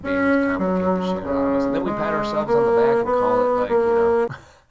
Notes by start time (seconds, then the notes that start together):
0.03 C#4
0.58 F#3
1.23 C#3
1.85 G#3
2.46 A#3
3.04 B3
3.68 A#3